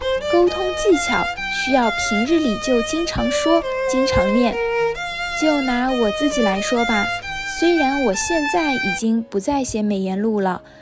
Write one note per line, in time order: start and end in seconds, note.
0.01 0.21 C5
0.21 0.43 D5
0.47 0.91 D#5
0.91 1.36 F5
1.36 1.81 G5
1.82 2.26 F5
2.26 3.16 D#5
3.17 3.62 D5
3.62 4.51 C5
4.51 4.94 A#4
4.94 5.84 F5
5.88 6.31 D#5
6.31 6.54 D5
6.55 6.76 D#5
6.76 7.21 F5
7.22 8.12 G5
8.13 8.56 A5
8.56 8.99 G5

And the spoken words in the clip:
沟通技巧需要平日里就经常说、经常练。就拿我自己来说吧，虽然我现在已经不再写美言录了，